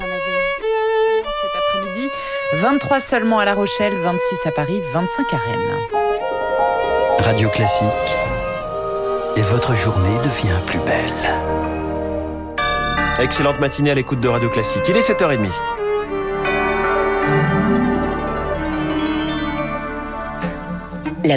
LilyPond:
\new Staff \with { instrumentName = "violin" } { \time 4/4 \tempo 4 = 97 cis''4 a'4 d''4 cis''4~ | cis''4 b'2. | ais'4. gis'8 ais'2 | c''2 ais'2~ |
ais'1~ | ais'2. c''4~ | c''4 ais'8 gis'8 g'2~ | g'2 dis'2 | }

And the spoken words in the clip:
Amazon. Perpignan cet après-midi, 23 seulement à La Rochelle, 26 à Paris, 25 à Rennes. Radio Classique. Et votre journée devient plus belle. Excellente matinée à l'écoute de Radio Classique. Il est 7h30. La